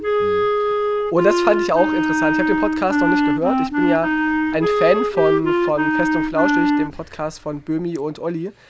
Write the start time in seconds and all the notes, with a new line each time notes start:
0.00 G#4
1.14 F4
1.72 D#4
2.86 D4
3.40 C4
3.70 D4
3.99 D#4
4.58 G#4
5.13 G4
5.42 F4
5.74 D#4
6.33 D4